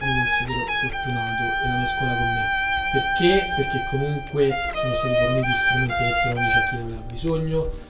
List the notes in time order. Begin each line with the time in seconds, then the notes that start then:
0.00 G#5
0.48 A#5
0.68 G#5
0.92 G5
4.49 F5
4.74 D#5
5.42 G5
5.88 F5
6.35 G5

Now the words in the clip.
mi considero fortunato e la mia scuola con me. Perché? Perché comunque sono stati forniti strumenti elettronici a chi ne aveva bisogno,